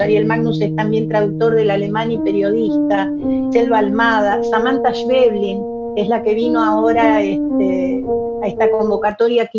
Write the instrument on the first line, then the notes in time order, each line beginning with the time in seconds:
tuba
0.00 D#3
2.14 D#4
2.66 D4
3.22 C4
4.30 A#3
6.41 D#4
6.99 D4
7.49 C4
8.05 A#3
8.56 A3